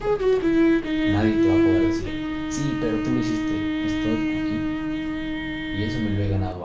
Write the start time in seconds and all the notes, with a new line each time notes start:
0.01 G#4
0.19 F#4
0.41 E4
0.84 D#4
1.20 E4
2.05 D#4